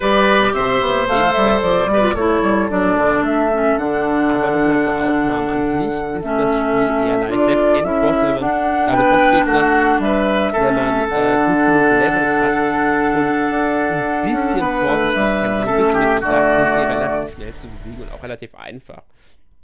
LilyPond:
<<
  \new Staff \with { instrumentName = "flute" } { \time 4/4 \tempo 4 = 111 d''4 e''4 f''8 e''8 d''4 | cis''4 d''4 e''4 fis''4~ | fis''2.~ fis''8 e''8~ | e''4. d''4 e''4 fis''8~ |
fis''8 g''4 fis''4 e''4.~ | e''8 fis''2.~ fis''8~ | fis''1 | e''2 d''2 | }
  \new Staff \with { instrumentName = "oboe" } { \time 4/4 b'4 c''2~ c''8 b'8 | a'1~ | a'1~ | a'1~ |
a'8 b'4 fis'4 b'4 a'8~ | a'1~ | a'2. b'4~ | b'4 a'8 g'8 fis'2 | }
  \new Staff \with { instrumentName = "clarinet" } { \time 4/4 g'2 a'4. g'16 f'16 | e'4 d'4. cis'8 d'4~ | d'2.~ d'8 cis'8~ | cis'4. f'4 e'4 d'8~ |
d'2.~ d'8 cis'8~ | cis'8 d'2.~ d'8~ | d'1~ | d'4 cis'4 a2 | }
  \new Staff \with { instrumentName = "bassoon" } { \time 4/4 g4 c'8 b8 a8 g8 f8 g8 | a8 g8 fis8 d8 a4 d4~ | d2.~ d8 a8~ | a4. d'4 cis'4 d'8~ |
d'8 b4 a4 g4 a8~ | a8 d2.~ d8~ | d4 d'4. cis'8 b8 a8 | g4 a4 d2 | }
>>